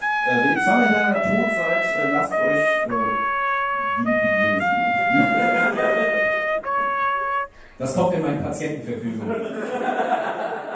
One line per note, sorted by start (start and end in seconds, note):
0.00 0.55 G#5
0.55 1.13 F#5
1.14 2.29 E5
2.30 2.88 D#5
2.90 4.05 C#5
4.05 4.59 D#5
4.59 5.75 F5
5.76 6.62 D#5
6.63 7.50 C#5